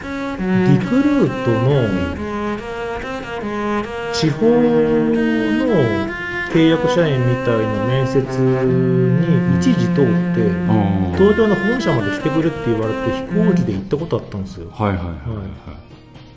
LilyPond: \new Staff \with { instrumentName = "cello" } { \time 4/4 \tempo 4 = 140 cis'4 fis4 cis'4 c'4 | cis'4 gis4 ais4 c'8 ais8 | gis4 ais4 dis2 | dis'4~ dis'16 e'4 f'4 b8.~ |
b16 c'2. c8.~ | c16 f2.~ f8.~ | f2 f'4. e'8 | d'8 c'8 ais4 c'4 f4 | }